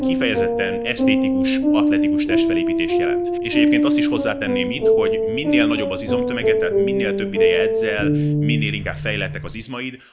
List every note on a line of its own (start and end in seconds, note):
0.00 0.32 C4
0.33 0.97 A#3
0.98 1.62 C4
1.62 2.26 D4
2.28 2.88 E4
2.88 3.52 F4
3.52 4.15 D4
4.15 4.46 C#4
4.46 4.78 B3
4.80 5.44 A3
5.44 5.74 D4
5.74 6.06 C#4
6.07 6.39 B3
6.41 6.70 A3
6.70 7.34 G3
7.34 7.98 A3
7.98 8.62 D3